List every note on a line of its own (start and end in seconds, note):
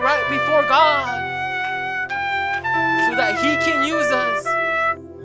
0.00 0.78 D5
0.78 1.04 E5
1.06 2.09 F#5
2.09 2.61 G5
2.63 3.12 A5
3.12 3.36 F#5
3.36 3.88 E5
3.91 4.43 D5
4.44 4.96 E5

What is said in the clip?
right before God so that He can use us.